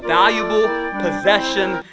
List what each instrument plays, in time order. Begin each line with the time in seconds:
0.00 bassoon A#3, clarinet F4, flute D5, oboe D5
0.31 bassoon A3
0.61 bassoon A#3, clarinet E4, flute G5
0.91 bassoon G3, clarinet D4
1.21 bassoon C4, clarinet E4, oboe C5
1.54 oboe A#4